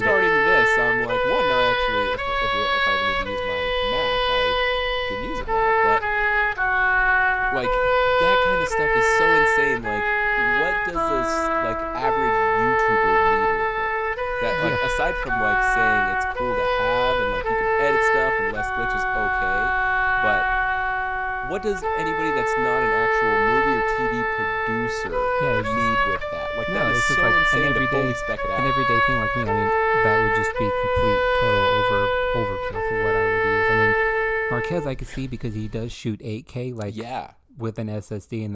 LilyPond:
\new Staff \with { instrumentName = "oboe" } { \time 4/4 \tempo 4 = 55 a'4 b'4 cis''4 b'4~ | b'4 a'8 gis'8 fis'4 b'4 | a'4 gis'4 e'4 a'4~ | a'4 b'4 fis'4 b'4 |
a'4 fis'2. | a'2. b'8 cis''8 | d''2 cis''4 a'4 | b'2 a'2 | }